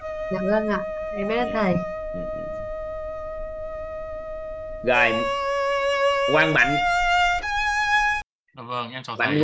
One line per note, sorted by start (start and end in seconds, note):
0.00 4.93 D#5
4.93 6.57 C#5
6.59 7.41 F5
7.42 8.22 G#5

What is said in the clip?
dạ vâng ạ. Em biết thầy. Ừ, ừ. rồi quang mạnh Dạ vâng, em chào mạnh thầy.